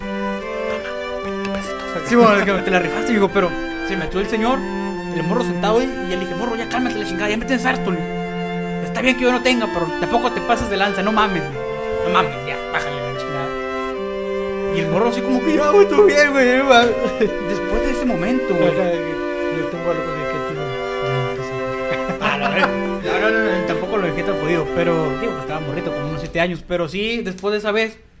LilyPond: <<
  \new Staff \with { instrumentName = "violin" } { \time 4/4 \tempo 4 = 73 d''2 e''4 f''4 | g''4 a''2 g''4~ | g''4 f''2 a''4~ | a''4 g''4 f''2 |
e''4 d''2. | dis''4 d''4 c''4 d''4 | e''4 f''4 e''4 d''4 | c''4 d''4 e''4 d''4 | }
  \new Staff \with { instrumentName = "violin" } { \time 4/4 b'8 c''8 d''4. c''8 a'4 | c''1~ | c''1 | d''2 c''4 d''4~ |
d''8 c''4. b'2 | c''4 b'4 c''4 b'4 | c''4 d''4 c''4 b'4 | a'4 g'2. | }
  \new Staff \with { instrumentName = "viola" } { \time 4/4 g'2. f'4 | e'4 f'2. | e'4 a'2 f'4~ | f'4 g'4 a'4 g'4~ |
g'1~ | g'4 f'4 g'4 f'4 | g'2.~ g'8 f'8 | e'4 d'4 c'4 d'4 | }
  \new Staff \with { instrumentName = "cello" } { \time 4/4 g8 a8 b8 g8 c'4 d'4 | c'8 ais8 a8 g8 f4 c'4 | c4 f2 f'8 e'8 | d'8 c'8 ais4 a4 b4 |
c'4 g2. | c'4 d'4 dis'4 d'4 | c'4 b4 c'4 g4 | a4 b4 c'4 b4 | }
>>